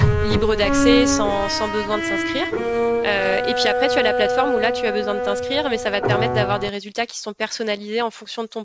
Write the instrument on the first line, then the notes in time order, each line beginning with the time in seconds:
double bass
0.00 G#3
0.62 C#4
1.29 D#4
1.89 E4
2.55 A#3
3.16 B3
6.06 B2